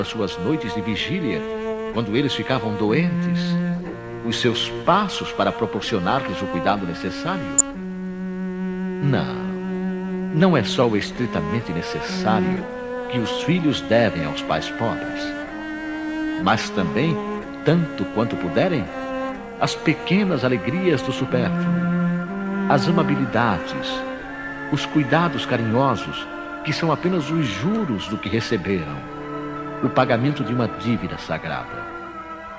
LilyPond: \new Staff \with { instrumentName = "cello" } { \time 4/4 \tempo 4 = 62 ais4 a4 ais4 f4 | ais,4 ais4 c'4 cis'4 | fis2.~ fis8 gis8 | ais8 fis8 b4 cis'4 d'4 |
dis'4 gis4 cis'4. c'8 | ais4 c'4 f4 g4 | c'4 cis'2 d'4~ | d'2 d2 | }